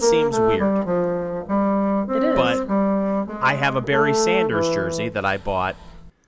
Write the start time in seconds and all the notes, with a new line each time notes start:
0.00 A#3
0.30 A3
0.58 G3
0.85 F3
1.48 G3
2.07 C4
2.67 G3
3.26 G#3
3.91 A3
4.50 E3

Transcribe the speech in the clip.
seems weird. It is. But I have a Barry Sanders jersey that I bought